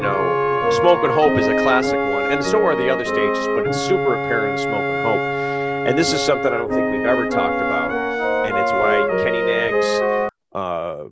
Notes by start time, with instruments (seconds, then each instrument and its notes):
0.00 tuba C#3, trombone F4, horn G#4, trumpet C#5
0.62 tuba A#3, horn A#4
1.21 tuba C4, trombone D#4, horn G#4, trumpet D#5
1.82 trombone C#4, tuba C#4, trumpet F5
2.42 tuba F#3, horn A#4, trumpet D#5
3.04 tuba G#3, trombone C4, horn G#4
3.64 tuba C#3, trombone C#4, trumpet F5
6.07 tuba C#4
6.67 tuba C4, trombone D#4, trumpet D#5
7.28 tuba B3, trombone C#4, trumpet F5
7.89 tuba A#3, horn A#4, trumpet F#5
8.18 trombone D#4, horn C5
8.49 trombone F4, horn C#5, trumpet F5
8.81 tuba G#3
9.08 tuba F#3, trombone A#4, trumpet D#5
9.41 horn C5
9.56 horn A#4
9.69 tuba G#3, trombone G#4, horn C5
10.00 trombone F#4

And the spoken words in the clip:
know, uh, Smoke and Hope is a classic one. And so are the other stages, but it's super apparent in Smoke and Hope. And this is something I don't think we've ever talked about. And it's why Kenny Nags uh